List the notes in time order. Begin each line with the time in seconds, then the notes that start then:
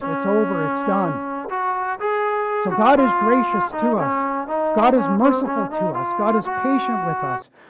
0.00 C#4
1.49 F#4
1.99 G#4
2.70 F#4
2.97 F4
3.71 D#4
3.98 C#4
4.47 D#4
4.95 C#4
5.19 C4
5.46 C#4
5.70 D#4
5.94 F4
6.45 F#4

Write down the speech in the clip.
It's over, it's done. So God is gracious to us. God is merciful to us. God is patient with us.